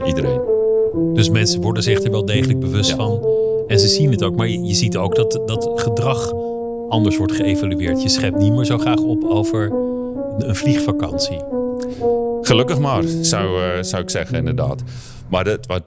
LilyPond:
\new Staff \with { instrumentName = "tuba" } { \time 4/4 \tempo 4 = 130 c'8 b8 a4 e4 f4 | g4 c4 c'8 ais8 a4 | g4 f2 a4 | ais2. dis'4 |
d'4 c'4 d'4 dis'4 | e'4 b4 cis'4 d'4 | cis'4 b4 ais4 b4 | e4 fis2 b,4 | }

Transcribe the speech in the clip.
iedereen. Dus mensen worden zich er wel degelijk bewust ja. van en ze zien het ook. Maar je, je ziet ook dat, dat gedrag anders wordt geëvalueerd. Je schept niet meer zo graag op over een vliegvakantie. Gelukkig maar, zou, uh, zou ik zeggen, inderdaad. Maar het, wat